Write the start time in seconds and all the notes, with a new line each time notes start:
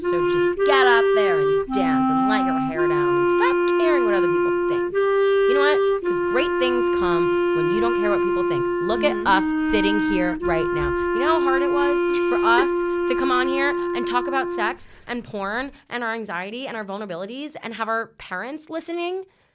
0.00 F4
0.56 G4
1.66 C4
2.74 F4
4.91 G4
6.01 F4
9.27 D#4
10.40 F4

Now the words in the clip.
So just get up there and dance and let your hair down and stop caring what other people think. You know what? Because great things come when you don't care what people think. Look at mm-hmm. us sitting here right now. You know how hard it was for us to come on here and talk about sex and porn and our anxiety and our vulnerabilities and have our parents listening?